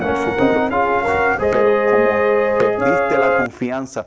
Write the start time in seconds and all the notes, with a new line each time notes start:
0.00 A#3 C#4 A#4 F#5
0.38 C4 D#4
0.69 C#4 F4 G#4 F5
1.02 F#4 A#4
1.38 G#3 G#4 C5 D#5
2.77 C#4 C#5 F5
3.11 C5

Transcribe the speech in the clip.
en el futuro. Pero como perdiste la confianza,